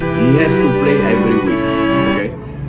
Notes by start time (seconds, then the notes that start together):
0.00 E3 E4 G4 B4
0.38 F#3
0.71 G3 D4
1.10 F#4
1.45 A3 C#4 E4 C#5
1.87 G3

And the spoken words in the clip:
he has to play every week oke? Okay?